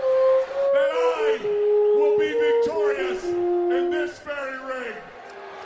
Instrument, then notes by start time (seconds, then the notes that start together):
horn
0.00 C5
0.47 C#5
0.92 B4
1.16 A4
1.40 G#4
2.30 A#4
2.72 G#4
2.98 F#4
3.22 F4